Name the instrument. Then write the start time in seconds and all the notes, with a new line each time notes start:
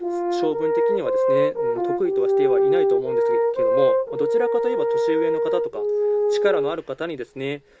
horn
0.00 F4
0.51 A#4
1.03 C5
1.55 A#4
1.76 F4
2.04 G4
3.04 A#4
3.55 C5
4.07 A#4
5.73 G#4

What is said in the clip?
性分的にはですね、うん、得意とはしてはいないと思うんですけども、どちらかといえば年上の方とか、力のある方にですね、